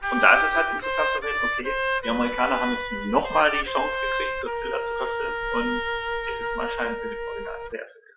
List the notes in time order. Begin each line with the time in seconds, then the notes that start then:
0.01 G4
0.82 C5
1.21 D5
1.64 C5
2.02 B4
3.23 C5
3.43 D5
3.66 C5
4.45 A#4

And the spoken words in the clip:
Und da ist es halt interessant zu sehen, okay, die Amerikaner haben jetzt nochmal die Chance gekriegt, Godzilla zu verfilmen und dieses Mal scheinen sie dem Original sehr viel